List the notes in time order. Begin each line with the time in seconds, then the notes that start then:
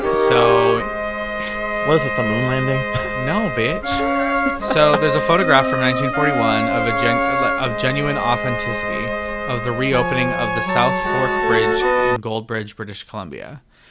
0.00 D#3 A#3 G4 C#5
0.78 G#3 G#4 C5 D#5
3.81 C#4 C#5 F5
4.59 G#3 C5 D#5
5.35 C4 D#5
6.10 C#4 F5
6.49 C#5
6.68 C5
6.86 C#3 C#5
7.61 G#3 C5 D#5
9.89 F3 C#5 G#5
10.64 F#3 A5
11.03 G#3 F#4
11.41 A3
11.81 B3 D#5